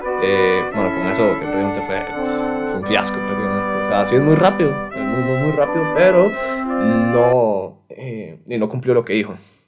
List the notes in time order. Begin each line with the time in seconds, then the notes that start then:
0.00 B3 F#4 B4 D5
0.70 C#4 E4 A4 E5
1.42 D4 F#5
2.10 D3 C4
2.81 G3 B3 G4 D5
4.90 C4 E5
5.60 B3 D4 D5
5.95 E5
6.30 C4
6.64 F4 D5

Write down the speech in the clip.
Eh, bueno, con eso que prácticamente fue, fue un fiasco prácticamente. O sea, sí es muy rápido, es muy, muy, muy rápido, pero no, eh, no cumplió lo que dijo.